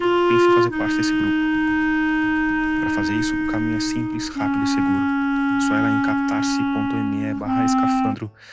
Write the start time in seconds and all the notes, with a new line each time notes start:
0.00 F4
0.69 D#4
4.35 C#4
7.44 C4